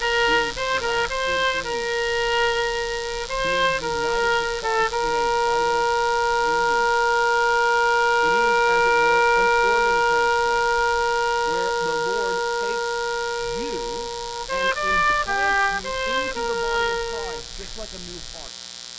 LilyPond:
\new Staff \with { instrumentName = "oboe" } { \time 4/4 \tempo 4 = 110 ais'4 c''8 ais'8 c''4 ais'4~ | ais'2 c''4 ais'4~ | ais'8 a'8 ais'2.~ | ais'1~ |
ais'1~ | ais'1~ | ais'2~ ais'8 c''8 d''4 | g'4 c''4 ais'2 | }